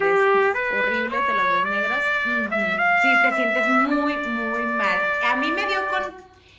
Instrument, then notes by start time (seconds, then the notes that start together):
trumpet
0.00 G4
0.54 B4
1.10 C#5
1.65 D5
2.51 E5
2.78 F5
3.31 E5
3.90 D5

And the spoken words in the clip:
ves horrible, te las ves negras. Sí, te sientes muy, muy mal. A mí me dio con